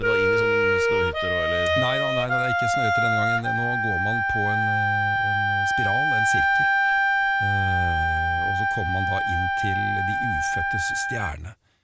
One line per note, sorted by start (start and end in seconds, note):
0.02 1.13 A#4
1.13 2.26 D#5
2.28 3.41 F5
3.42 11.32 G5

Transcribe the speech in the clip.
det da inn i sånne snøhytter og eller Nei da, nei det er ikke snøhytter denne gangen. Nå går man på en, eh, en spiral, en sirkel. Eh, og så kommer man da inn til de ufødtes stjerne,